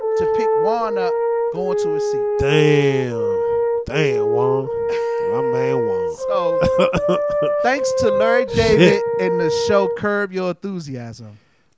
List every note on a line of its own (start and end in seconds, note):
0.00 0.77 A4
0.79 1.54 A#4
1.54 3.08 G#4
3.08 3.85 A#4
3.90 4.63 G#4
4.63 6.17 A#4
6.17 6.94 C5
6.94 7.71 D5
7.73 8.47 C5
8.47 10.01 A#4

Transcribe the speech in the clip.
to pick Juan up going to his seat. Damn. Damn, Juan. My man Juan. So thanks to Larry David and the show Curb Your Enthusiasm,